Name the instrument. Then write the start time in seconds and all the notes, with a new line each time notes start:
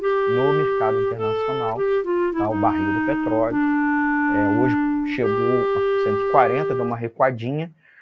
clarinet
0.00 G4
1.16 A4
1.75 G4
2.03 F4
2.32 E4
2.48 D#4
3.47 D4
5.20 G4